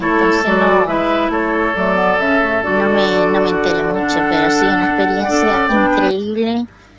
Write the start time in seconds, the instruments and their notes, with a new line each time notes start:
0.00 bassoon A3, clarinet E4, oboe A4, flute C#5
0.45 bassoon F#3, clarinet F#4, flute D5
0.86 bassoon G#3, clarinet E4, oboe B4, flute E5
1.29 bassoon A3, oboe A4, flute C#5
1.75 bassoon F#3, clarinet A3, flute D5
1.95 clarinet B3
2.17 bassoon C#3, clarinet C#4, flute E5
2.40 clarinet A3
2.61 bassoon D3, clarinet F#4, flute D5
3.50 oboe F#4
3.94 clarinet D4, oboe A4, flute F#5
5.24 bassoon D4, clarinet A4, oboe D5
5.49 bassoon C#4
5.67 bassoon B3, clarinet D4, flute G5
5.91 oboe B4